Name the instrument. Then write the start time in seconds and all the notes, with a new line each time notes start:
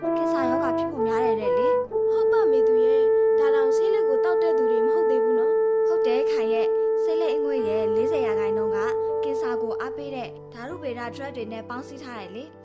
horn
0.01 E4
0.96 A4
1.41 B4
1.91 A4